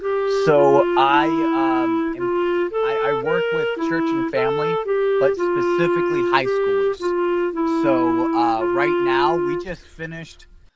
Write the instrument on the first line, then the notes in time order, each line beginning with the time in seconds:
clarinet
0.00 G4
0.54 F4
1.08 E4
2.16 F4
2.70 A4
3.23 A#4
3.76 E4
4.32 A4
4.85 G4
5.36 F4
6.41 G4
6.99 F4
7.52 E4
8.57 F4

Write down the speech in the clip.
so I um am I, I work with church and family, but specifically high schoolers. So uh, right now we just finished